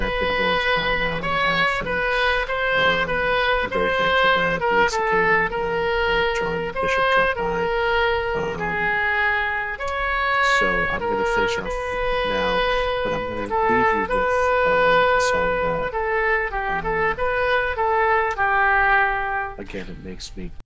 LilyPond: \new Staff \with { instrumentName = "oboe" } { \time 4/4 \tempo 4 = 98 b'2 cis''4 b'4 | c''4 b'4 c''4. ais'8 | a'4 ais'2 c''4 | ais'2 gis'2 |
cis''2 ais'4 b'4~ | b'2 a'4 b'4~ | b'2 a'4 g'8 a'8 | b'4 a'4 g'2 | }